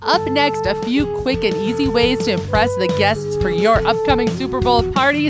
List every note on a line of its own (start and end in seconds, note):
0.02 0.94 A4
0.94 1.25 G#4
1.25 2.48 A4
2.48 3.10 B4
3.12 3.71 G#4
3.71 4.33 A4
4.34 4.96 F#4